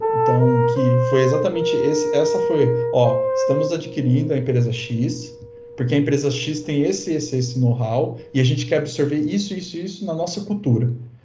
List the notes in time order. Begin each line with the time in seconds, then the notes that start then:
0.00 A4
0.38 A#4
0.75 C5
1.52 A#4
3.02 C5
3.74 A#4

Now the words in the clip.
Então, que foi exatamente esse, essa foi, ó, estamos adquirindo a empresa X, porque a empresa X tem esse, esse, esse know-how, e a gente quer absorver isso, isso, isso na nossa cultura.